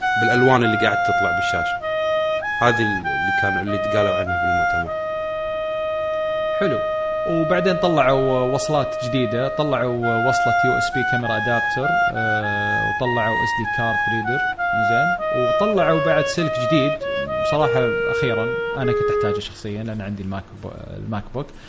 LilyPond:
\new Staff \with { instrumentName = "clarinet" } { \time 4/4 \tempo 4 = 99 fis''4 f''2 dis''4 | gis''4 g''4 dis''4 f''4 | dis''1~ | dis''1~ |
dis''8 f''4. fis''8 gis''4 f''8 | fis''8 gis''4 ais''4 gis''4 fis''8 | f''4 dis''4 cis''4 dis''4 | cis''8 dis''8 ais'2 gis'4 | }